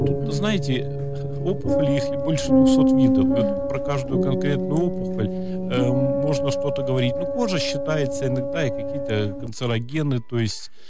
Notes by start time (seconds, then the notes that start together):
0.00 C#3
1.66 C#4
2.48 C4
3.28 C#4
4.12 F#3
5.76 C#4